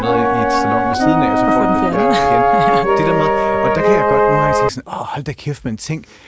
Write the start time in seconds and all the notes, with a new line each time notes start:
0.00 A#3 C#4 C#5 F#5
0.97 C4 D#4 D#5
1.89 C#4 G#4 C#5 F5
2.82 G3 A#4 D#5
3.77 G#3 G#4 C5